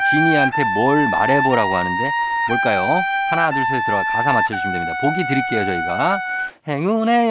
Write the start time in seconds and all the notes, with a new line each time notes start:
0.00 G5
0.51 A5
1.50 A#5
2.49 G5
3.50 A5
4.51 F#5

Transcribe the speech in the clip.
지니한테 뭘 말해보라고 하는데 뭘까요? 하나, 둘, 셋 들어가 가사 맞춰주시면 됩니다. 보기 드릴게요, 저희가. 행운의